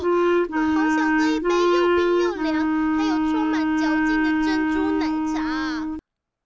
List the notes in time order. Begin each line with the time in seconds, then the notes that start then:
0.00 F4
0.48 D#4
1.41 F4
2.34 D#4